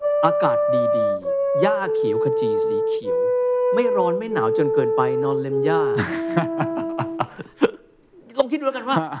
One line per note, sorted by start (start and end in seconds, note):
0.00 1.21 D5
1.22 1.82 C#5
1.83 3.04 A4
3.04 4.25 B4
4.26 5.47 A4
5.47 6.05 G#4
6.05 7.26 E4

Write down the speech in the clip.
อากาศดีๆหญ้าเขียวขจีสีเขียวไม่ร้อนไม่หนาวจนเกินไปนอนเล็มหญ้าลองคิดดูแล้วกันว่า